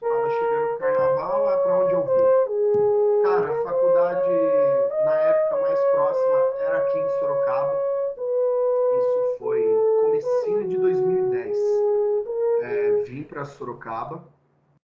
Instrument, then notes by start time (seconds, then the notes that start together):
horn
0.02 A#4
0.81 C5
1.25 C#5
2.06 C5
2.46 G#4
3.46 A#4
3.68 C5
4.09 C#5
4.90 D#5
5.51 C#5
6.11 C5
6.51 C#5
8.17 B4
9.41 A4
10.23 B4
10.42 G#4
10.61 F#4
11.43 G#4
12.25 A#4
12.66 G#4